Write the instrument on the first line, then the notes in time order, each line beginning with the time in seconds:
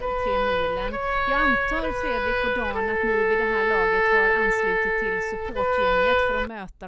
oboe
0.00 B4
0.91 C#5
1.82 B4
2.74 A4
5.55 B4